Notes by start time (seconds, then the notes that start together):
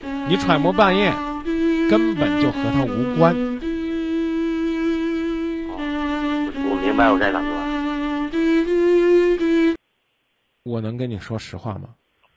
0.02 C#4
0.72 D4
1.45 E4
2.16 D4
2.53 C#4
2.86 B3
3.61 E4
5.77 D4
6.54 C#4
7.21 D4
8.32 E4
8.65 F4
9.39 E4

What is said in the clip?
你揣摩半夜，根本就和他无关。哦，我我明白我该咋做了。我能跟你说实话吗？